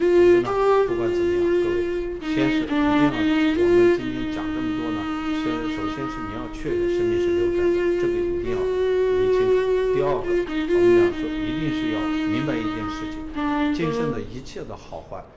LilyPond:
\new Staff \with { instrumentName = "viola" } { \time 4/4 \tempo 4 = 135 f'4 g'4 f'2~ | f'4 dis'4 d'4 dis'4 | f'4 dis'2.~ | dis'2. f'4~ |
f'2. fis'4~ | fis'2. f'8 dis'8 | f'4 dis'2.~ | dis'2 d'4 ais4 | }